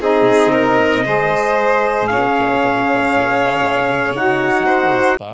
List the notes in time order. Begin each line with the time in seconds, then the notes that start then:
0.00 C4 D#4 G#4 D#5
0.51 A#4
1.05 G#3 G#4 C5
2.06 C#4 C#5 F5
4.14 D#4 F#4 F#5
4.65 C5